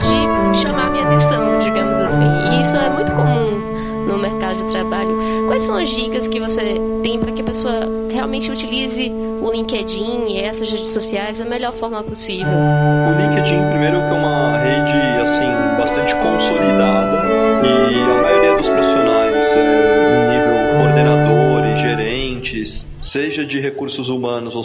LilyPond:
<<
  \new Staff \with { instrumentName = "flute" } { \time 4/4 \tempo 4 = 87 cis''4 d''4 e''4 fis''4~ | fis''4 e''2.~ | e''1~ | e''1~ |
e''2 fis''2~ | fis''1 | e''2 d''4 e''4 | fis''1 | }
  \new Staff \with { instrumentName = "violin" } { \time 4/4 a'1~ | a'1~ | a'1~ | a'1~ |
a'1~ | a'2. b'4~ | b'4 a'8 g'8 fis'8 b'8 a'4~ | a'1 | }
  \new Staff \with { instrumentName = "horn" } { \time 4/4 e'4 d'4. cis'8 d'4~ | d'4 cis'2.~ | cis'1~ | cis'1~ |
cis'2 d'2~ | d'1~ | d'4 cis'4 d'8 g'8 fis'8 e'8 | d'1 | }
  \new Staff \with { instrumentName = "double bass" } { \time 4/4 a8 g8 fis8 d8 a4 d8 e8 | fis8 d8 a2.~ | a1~ | a1~ |
a2 d2~ | d2 d'8 cis'8 b8 a8 | g4 a4 b4 cis'4 | d'2 d2 | }
>>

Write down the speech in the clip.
de chamar minha atenção, digamos assim. E isso é muito comum no mercado de trabalho. Quais são as dicas que você tem para que a pessoa realmente utilize o LinkedIn e essas redes sociais da melhor forma possível? O LinkedIn, primeiro, que é uma rede assim bastante consolidada e a maioria dos profissionais é, em nível coordenadores, gerentes, seja de recursos humanos ou